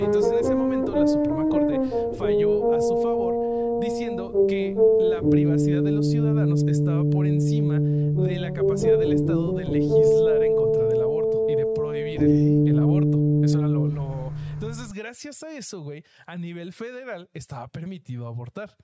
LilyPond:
\new Staff \with { instrumentName = "tuba" } { \time 4/4 \tempo 4 = 138 gis8 ais8 c'4 d'4 dis'8 d'8 | c'8 ais8 gis4 ais2~ | ais2 g4 a4 | d1~ |
d2~ d8. fis4 g16~ | g16 a8 d8 e8 fis8 d8 a4~ a16~ | a1 | d1 | }